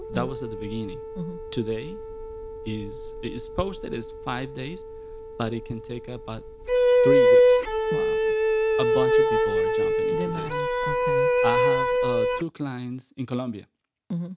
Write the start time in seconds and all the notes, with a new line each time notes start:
0.00 A4
6.68 B4
7.65 A4
10.49 B4